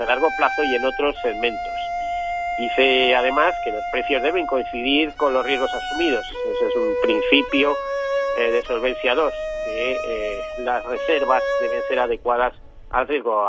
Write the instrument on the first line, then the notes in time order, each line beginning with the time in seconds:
violin
0.00 G5
1.14 F5
5.15 F#5
6.33 B4
7.48 C#5
8.65 D#5
10.95 C#5